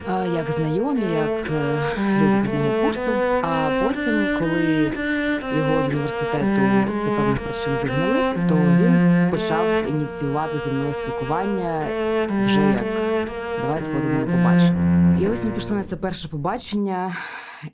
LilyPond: \new Staff \with { instrumentName = "cello" } { \time 4/4 \tempo 4 = 122 ais2 a4 ais4 | g4 a4 b4 c'4 | d'4 dis'4 d'4 c'4 | ais4 g4 gis4 ais4 |
c'4 f2 a4 | ais1 | a4 g4 a4 ais4 | dis4 f4 f,4 ais,4 | }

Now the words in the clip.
е, як знайомі, як люди з одного курсу. А потім, коли його з університету за певних причин вигнали, то він почав ініціювати зі мною спілкування вже як давай сходимо на побачення. І ось ми пішли на це перше побачення,